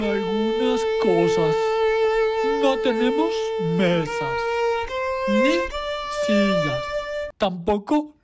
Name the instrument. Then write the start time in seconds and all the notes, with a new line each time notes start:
violin
0.00 A4
4.05 A#4
4.88 C5
5.70 D5